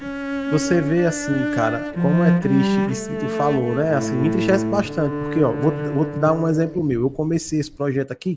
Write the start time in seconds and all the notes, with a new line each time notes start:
0.00 C#4
0.96 D4
1.95 F3
2.41 G3
2.89 A3
3.87 A2
4.83 D3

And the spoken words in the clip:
você vê assim, cara, como é triste isso que tu falou, né, assim, me entristece bastante, porque, ó, vou, vou te dar um exemplo meu, eu comecei esse projeto aqui,